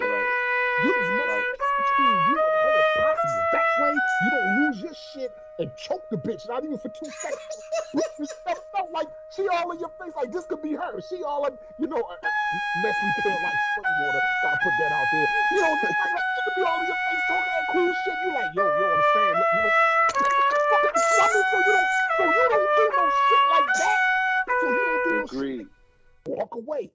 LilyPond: \new Staff \with { instrumentName = "trumpet" } { \time 4/4 \tempo 4 = 76 b'2 cis''4 dis''4 | e''4 fis''4 dis''2~ | dis''1~ | dis''2.~ dis''8 gis''8~ |
gis''4. fis''4 gis''4.~ | gis''8 fis''2. d''8~ | d''8 e''4 cis''8 d''8 e''8 fis''4 | e''8 d''8 cis''4 fis''4 b'4 | }